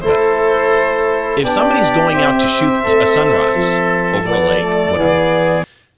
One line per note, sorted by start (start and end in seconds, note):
0.00 1.42 A3
0.00 1.42 E4
0.00 1.42 A4
0.00 1.41 C5
1.42 2.12 B3
1.42 2.11 D4
1.42 2.82 G4
1.42 2.14 D5
2.11 4.23 C4
2.11 2.85 C4
2.11 4.25 E5
2.82 3.54 A3
2.82 4.94 A4
3.54 4.95 F3
4.25 4.60 B3
4.25 5.64 D5
4.60 4.95 A3
4.95 5.64 E3
4.95 5.64 B3
4.95 5.64 G#4